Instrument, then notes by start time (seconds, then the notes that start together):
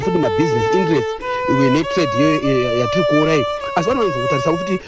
violin
0.00 A4
1.20 B4
1.82 C#5
2.42 D5
3.59 C#5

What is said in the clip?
futi mabusiness interest netrade yatiri kuona iyi. Asi vanowanza kutarisa futi